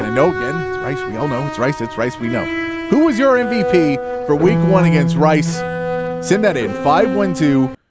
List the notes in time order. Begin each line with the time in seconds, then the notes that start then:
0.00 F#4
1.11 D#4
2.20 E4
3.29 B3
4.43 E3
5.51 B3
6.66 C4